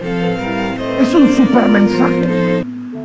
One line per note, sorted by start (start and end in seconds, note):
0.00 0.38 F3
0.00 1.12 C4
0.00 0.38 A4
0.00 0.78 F5
0.38 0.76 G3
0.38 0.75 A#4
0.76 1.11 A3
0.76 1.48 C5
0.76 1.13 D#5
1.11 1.86 A#3
1.11 1.31 D4
1.11 1.88 D5
1.34 1.53 D#4
1.48 2.27 F4
1.48 2.23 A#4
1.91 2.63 F3
1.91 2.63 C5
2.27 2.63 D#4
2.27 2.63 A4